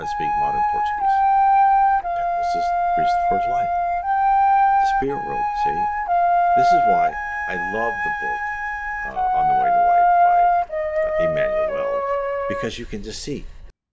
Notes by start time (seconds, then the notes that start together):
0.00 G#5
1.00 G5
2.02 F5
4.02 G5
5.07 G#5
6.07 F5
7.08 G#5
9.13 F#5
9.63 F5
10.68 D#5
11.68 C#5